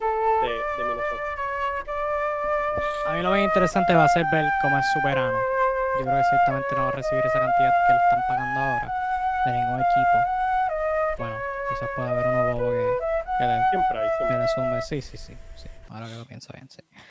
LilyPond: \new Staff \with { instrumentName = "flute" } { \time 4/4 \tempo 4 = 129 a'4 d''2 cis''4 | d''2. dis''4 | f''4 g''2 c''4~ | c''4 f''4 cis''4 dis''4 |
f''4. fis''8 gis''4 fis''4~ | fis''4 f''4 fis''4 dis''4 | cis''2 dis''4 b'4 | e''8 fis''4. e''2 | }